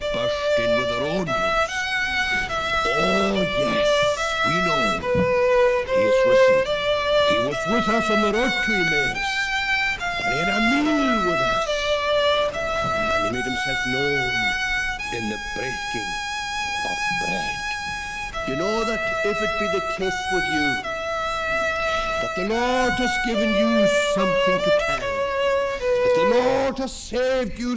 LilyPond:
\new Staff \with { instrumentName = "violin" } { \time 4/4 \tempo 4 = 72 d''4. e''8 fis''4 e''4 | d''4 e''4 b'4 c''4 | d''4 e''4 fis''4 g''4 | f''4 e''4 d''4 e''4 |
fis''2 gis''2~ | gis''2 e''2 | fis''4 e''2 fis''4 | d''4 cis''8 d''16 e''16 cis''4 b'4 | }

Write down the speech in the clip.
burst in with their own news. Oh, yes, we know he is risen. He was with us on the road to Emmaus, and he had a meal with us, and he made himself known in the breaking of bread. You know that if it be the case with you, that the Lord has given you something to tell, that the Lord has saved your